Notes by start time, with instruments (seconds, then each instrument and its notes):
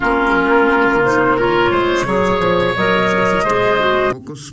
0.00 bassoon A#3, clarinet C#4, oboe F4, flute A#4
1.04 clarinet D#4, flute C5
1.36 clarinet F4, oboe A#4, flute C#5
1.71 bassoon G#3, oboe C5
2.05 bassoon F#3, clarinet G#4, oboe C#5
2.39 bassoon F3
2.76 bassoon F#3, clarinet A#4, flute D#5
3.44 bassoon G#3, clarinet G#4, oboe C5
3.79 clarinet F#4